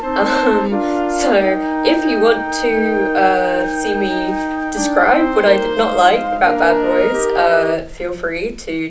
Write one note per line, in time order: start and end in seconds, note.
0.00 0.70 C4
0.00 0.68 D#4
0.00 0.69 C5
0.00 0.67 A5
0.68 1.37 D4
0.68 1.35 F4
0.68 5.04 A#4
0.68 1.33 F5
1.33 6.41 D#4
1.33 2.71 D#4
1.33 5.72 G5
2.71 4.05 D#3
4.08 4.75 D#4
4.75 5.08 D4
5.04 5.43 C4
5.04 6.39 C5
5.44 5.77 A#3
5.75 6.44 G#3
5.75 6.75 F5
6.41 7.10 A#3
6.41 7.08 D4
6.41 7.79 A#4
6.75 7.76 D#5
7.10 7.78 D#3
7.10 7.77 G4